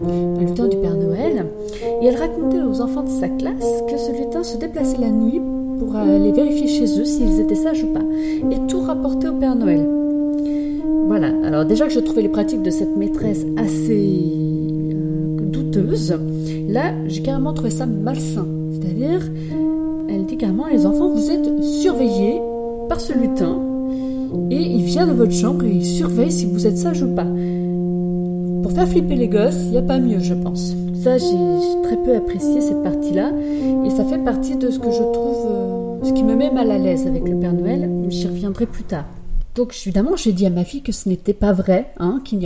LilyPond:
\new Staff \with { instrumentName = "tuba" } { \time 4/4 \tempo 4 = 50 f8 g8 gis8 ais8 c'4 ais4 | c'4 d'4 dis'4 c'4 | d'4 dis'2 dis4~ | dis1~ |
dis16 dis'4 d'4 ais4 c'8.~ | c'16 f2.~ f8.~ | f2 f'4 d'4 | c'4 ais4 c'4 f4 | }